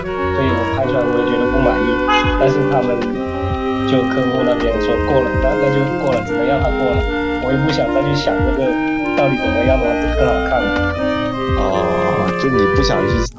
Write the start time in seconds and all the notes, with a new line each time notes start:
0.00 F#3 F#4 A#4 C#5
0.44 E4
0.80 B3 D4 F#4 B4
2.37 G3 G4
3.13 C4 D#5
4.31 A#3 D4
4.69 G#3 D#4 C5
5.10 G3
5.48 G#3 F5
5.89 F3
6.24 A#3 D4 A#4
6.64 G#3 C4
7.05 A#3 D4
7.44 C4 D#4
7.83 D4 F4
8.21 A#3 D4
8.60 D#4 G5
8.99 D4 F4
9.36 C4 D#4 D#5
9.77 A#3 D4
10.13 A3 C4 F5
10.55 B3 D4 D5
10.94 C4 D#4 D#5
11.32 G4 C5
11.70 F3 G#4 D5
12.51 G3 G4 B4
12.90 F4